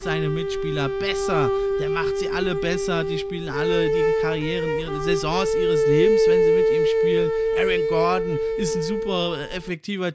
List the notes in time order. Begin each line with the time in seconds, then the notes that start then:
0.02 G4
3.51 A4
4.41 A#4
4.86 G4
5.30 A4